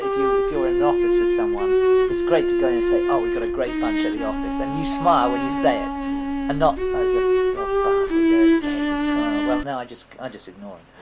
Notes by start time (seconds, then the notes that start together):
0.00 G4
0.54 F4
1.57 F#4
2.08 F4
3.66 D#4
4.16 C#4
6.77 F#4
7.56 G4
8.10 E4
8.61 D4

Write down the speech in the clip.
If you if you're in an office with someone, mm. it's great to go in and say, "Oh, we got a great bunch at the office," and you smile when you mm. say it mm. and not oh, as a oh, bastard there drives me cra- oh, well no I just I just ignore